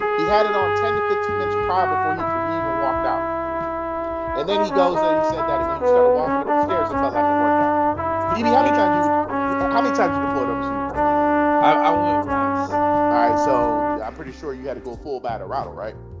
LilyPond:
\new Staff \with { instrumentName = "trombone" } { \time 4/4 \tempo 4 = 137 gis'1 | fis'4 e'2.~ | e'2~ e'16 dis'8 cis'8 dis'8.~ | dis'16 e'4 b4 cis'8 d'8 e'8 cis'16~ |
cis'16 d'2 e'4 d'8.~ | d'4~ d'16 cis'2~ cis'8.~ | cis'4 d'2. | cis'4 d'2. | }